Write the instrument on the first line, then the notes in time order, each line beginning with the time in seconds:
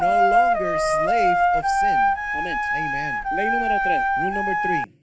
flute
0.00 F5
0.54 D#5
1.06 F5
1.62 G5
2.14 G#5
3.23 G5
4.31 G#5